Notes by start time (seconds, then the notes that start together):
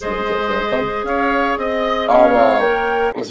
0.01 G#3 G#4 C5 D#5
1.03 C#4 C#5 F5
1.57 C4 D#5
2.07 C#4 C#5 F5
2.35 C4
2.58 A#3 A#4 G5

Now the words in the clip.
es mir nicht erklären kann. Aber was